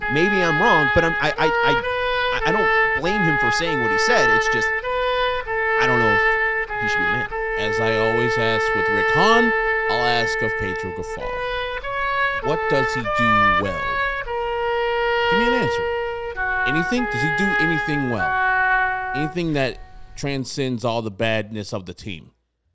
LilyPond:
\new Staff \with { instrumentName = "oboe" } { \time 4/4 \tempo 4 = 99 gis'2~ gis'16 ais'8. b'4 | a'4 gis'4 a'2 | b'4 a'2 gis'4 | a'1~ |
a'2~ a'8 b'4 cis''8~ | cis''8 a'4 d''4 cis''4 ais'8~ | ais'2. fis'4 | gis'2 fis'2 | }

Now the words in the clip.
Maybe I'm wrong, but I'm, I, I, I, I don't blame him for saying what he said. It's just I don't know if he should be the manager. As I always ask with Rick Hahn, I'll ask of Pedro Gafal. What does he do well? Give me an answer. Anything? Does he do anything well? Anything that transcends all the badness of the team?